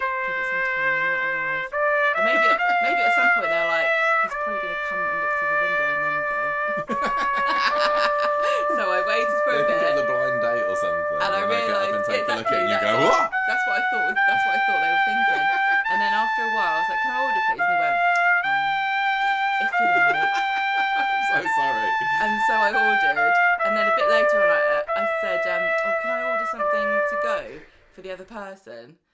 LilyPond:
\new Staff \with { instrumentName = "trumpet" } { \time 4/4 \tempo 4 = 70 c''2 d''8 e''8 f''4 | e''4 d''2. | cis''4 d''2.~ | d''2~ d''8 e''4 fis''8~ |
fis''8 g''2 a''4.~ | a''8 f''4 g''4. f''8 g''8~ | g''4 a''4. g''8 f''8 e''8 | d''4 e''2 d''4 | }